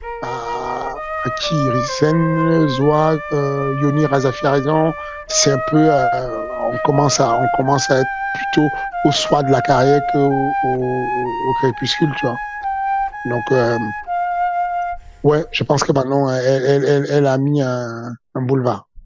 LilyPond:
\new Staff \with { instrumentName = "flute" } { \time 4/4 \tempo 4 = 128 ais'2 dis''4 d''4 | c''2 d''2~ | d''2.~ d''16 dis''8.~ | dis''16 f''4 dis''2 f''8.~ |
f''16 g''2~ g''8. f''8 dis''8 | f''2 g''4 gis''4 | ais''4 gis''2 g''4 | gis''2 f''2 | }